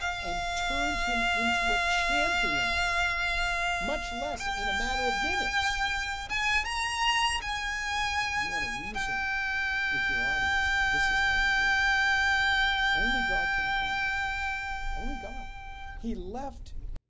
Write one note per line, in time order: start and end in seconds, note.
0.00 4.37 F5
4.39 6.29 G5
6.29 6.65 G#5
6.65 7.41 A#5
7.41 8.93 G#5
8.94 15.96 G5